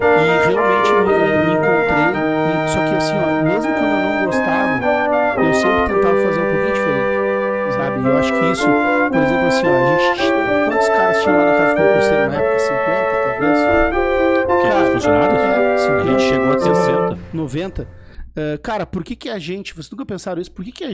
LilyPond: <<
  \new Staff \with { instrumentName = "trumpet" } { \time 4/4 \tempo 4 = 112 f''4 d''4 dis''4 f''4 | g''2~ g''8 f''16 g''4~ g''16 | gis''4 g''8 f''8 dis''4 d''4~ | d''2. e''4 |
f''4 g''4 a''4 g''4 | a''4 f''4 g''4 e''4~ | e''4 f''4 g''4 a''8 g''8 | f''2 e''4 d''4 | }
  \new Staff \with { instrumentName = "horn" } { \time 4/4 ais'1~ | ais'1 | c''4 d''4 g'8 a'8 b'4~ | b'2. c''8 b'8 |
a'8 b'8 c''2 cis''8 d''8 | e''4 d''2 cis''4~ | cis''4 d''4 c''2 | d''2 c''2 | }
  \new Staff \with { instrumentName = "trombone" } { \time 4/4 d'8 dis'8 f'4 dis'4. d'8 | dis'1~ | dis'4 d'4 dis'8 f'8 g'4~ | g'1 |
f'4 e'4 f'4 g'4 | a'2 ais'4 a'4~ | a'2 g'4 f'8 g'8 | a'4 g'2 a'4 | }
  \new Staff \with { instrumentName = "tuba" } { \time 4/4 ais4. gis8 g8 dis8 ais4 | dis2 dis'4 d'4 | c'4 b4 c'4 g4~ | g2. c'4 |
d'4 c'4 f'4 e'8 d'8 | cis'4 d'4 g4 a4~ | a4 d'8 e'8 f'8 e'8 f'8 e'8 | d'8 c'8 b4 c'4 f4 | }
>>